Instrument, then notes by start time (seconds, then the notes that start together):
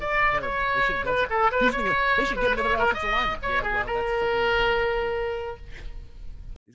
oboe
0.00 D5
0.41 C#5
1.05 B4
1.30 A4
1.51 B4
1.72 C#5
2.35 B4
2.56 C#5
2.78 A#4
2.94 D#5
3.42 C#5
3.62 G#4
3.86 A#4